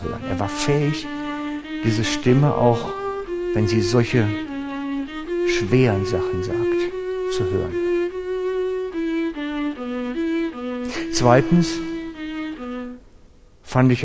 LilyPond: \new Staff \with { instrumentName = "viola" } { \time 4/4 \tempo 4 = 148 ais8 c'8 d'4 dis'8 d'4. | dis'4 d'8 c'8 ais4 g'4 | f'2 dis'4 cis'4~ | cis'8 dis'8 f'4 fis'2 |
f'4 fis'2 f'4 | fis'2 e'4 d'4 | b4 e'4 b4 e'4~ | e'2 dis'4 b4 | }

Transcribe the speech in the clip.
hören. Er war fähig, diese Stimme auch, wenn sie solche schweren Sachen sagt, zu hören. Zweitens fand ich